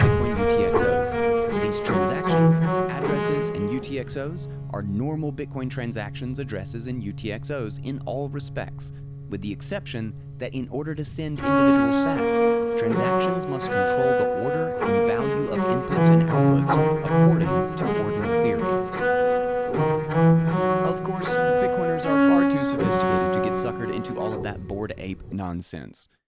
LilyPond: \new Staff \with { instrumentName = "double bass" } { \time 4/4 \tempo 4 = 79 gis8 ais8 b8 ais8 gis8 fis8 e8 fis8 | gis4 cis2.~ | cis1~ | cis2. cis'4 |
ais4 fis4 b4. ais8 | gis8 fis8 e8 cis8 dis8 e8 fis8 gis8 | ais8 fis8 b4 dis8 e8 fis4 | b4 cis'4 fis2 | }